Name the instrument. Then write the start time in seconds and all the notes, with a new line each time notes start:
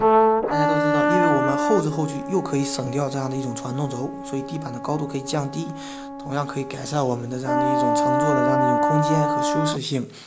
trombone
0.00 A3
0.49 D4
1.84 C#4
7.45 D4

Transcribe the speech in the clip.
大家都知道，因为我们后置后驱又可以省掉这样的一种传动轴，所以地板的高度可以降低，同样可以改善我们的这样的一种乘坐的这样的一种空间和舒适性。